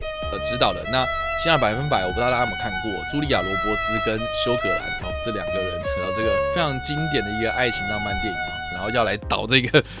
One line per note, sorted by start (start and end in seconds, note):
0.01 0.84 D#5
0.84 1.66 E5
1.66 3.30 F#5
3.30 4.13 E5
4.17 4.59 D#5
4.59 4.80 E5
4.80 5.00 F#5
5.02 5.83 D#5
5.83 6.66 C#5
6.66 9.15 F#5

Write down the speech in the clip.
呃指导的。那《新娘百分百》，我不知道大家有没有看过，茱莉亚·罗伯兹跟休格兰哦这两个人，然后这个非常经典的一个爱情浪漫电影啊，然后要来导这个